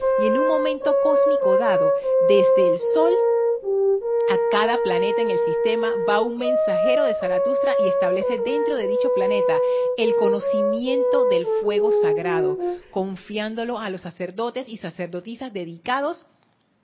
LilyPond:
\new Staff \with { instrumentName = "horn" } { \time 4/4 \tempo 4 = 150 c''2 cis''4. c''8 | cis''4 c''2 ais'4~ | ais'4 g'4 ais'2~ | ais'1 |
dis''2 cis''2~ | cis''8 b'8 ais'4 b'2~ | b'4 ais'4 cis''4 b'4~ | b'8 a'8 gis'4. fis'4 f'8 | }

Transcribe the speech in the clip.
Y en un momento cósmico dado, desde el sol a cada planeta en el sistema va un mensajero de Zaratustra y establece dentro de dicho planeta el conocimiento del fuego sagrado, confiándolo a los sacerdotes y sacerdotisas dedicados